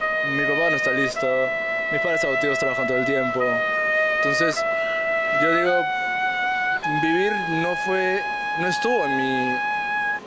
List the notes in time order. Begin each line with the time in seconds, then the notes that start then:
0.00 D#5
1.15 E5
3.39 D#5
4.55 E5
5.64 F#5
6.82 G#5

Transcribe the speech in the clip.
mi papá no está listo, mis padres adoptivos trabajan todo el tiempo. Entonces, yo digo, vivir no fue, no estuvo en mi,